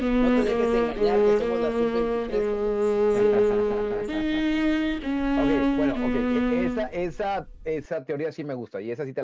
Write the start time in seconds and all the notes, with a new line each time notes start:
0.00 B3
0.47 A#3
0.96 G#3
1.41 A#3
2.30 G#3
4.08 D#4
5.02 C#4
5.95 B3